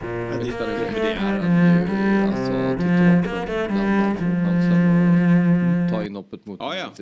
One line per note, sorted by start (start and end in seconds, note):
0.02 0.48 A#2
0.50 0.92 A#3
0.92 1.15 A3
1.18 1.40 G3
1.40 1.86 F3
1.87 2.31 G3
2.31 2.77 C3
2.77 3.24 F3
3.25 3.47 A#3
3.47 3.69 A3
3.69 4.15 G3
4.20 6.06 F3